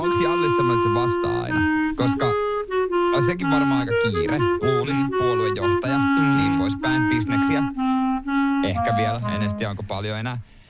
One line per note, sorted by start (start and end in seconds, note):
0.00 1.45 F4
1.46 1.95 D#4
1.95 2.17 C#4
2.17 2.65 G#4
2.67 2.88 F#4
2.88 3.36 F4
3.39 3.86 C#4
3.86 4.11 A#4
4.12 4.24 G#4
4.24 4.36 D#4
4.36 4.59 F4
4.59 4.83 G#4
4.85 5.08 C#4
5.08 5.57 F#4
5.58 5.82 F4
5.83 6.79 C#4
6.79 7.23 D#4
7.23 7.72 C#4
7.74 8.22 C4
8.23 8.71 C#4
8.72 9.18 A#3
9.18 9.67 G#3